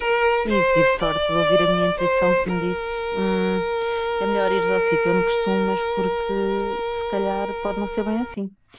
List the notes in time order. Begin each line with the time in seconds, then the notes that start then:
0.00 A#4
0.49 C5
0.99 D5
1.97 C5
2.48 A#4